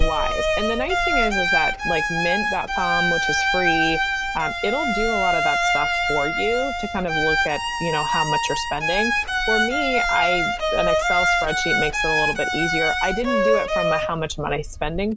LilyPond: \new Staff \with { instrumentName = "violin" } { \time 4/4 \tempo 4 = 136 dis''2 f''4 g''4 | gis''2 g''2~ | g''2 f''2~ | f''1 |
g''4 ais''2. | gis''4 fis''4 f''2 | dis''4 f''4 fis''4 gis''4 | fis''2 cis''4 dis''4 | }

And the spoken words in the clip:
wise. And the nice thing is, is that like mint.com, which is free, um, it'll do a lot of that stuff for you to kind of look at, you know, how much you're spending. For me, I, an Excel spreadsheet makes it a little bit easier. I didn't do it from a how much money spending